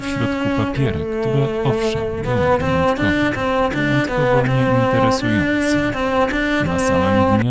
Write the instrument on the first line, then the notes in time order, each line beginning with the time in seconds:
cello
0.00 C#4
0.76 A3
2.24 B3
2.60 C4
2.97 D4
3.35 C4
3.73 D4
4.08 B3
4.46 C4
5.20 D4
5.93 C4
6.31 D4
6.66 C4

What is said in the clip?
w środku papiery, które owszem były wyjątkowe, wyjątkowo nieinteresujące. Na samym dnie